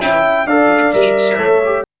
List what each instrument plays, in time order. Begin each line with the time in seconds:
0.00 tuba C#4, trombone E4, horn E5, trumpet G5
0.46 tuba D4, trombone A4, horn D5, trumpet F5
0.92 tuba G3, trombone A#4, trumpet E5
1.38 tuba A3, trombone A4, horn C#5
1.64 trombone G4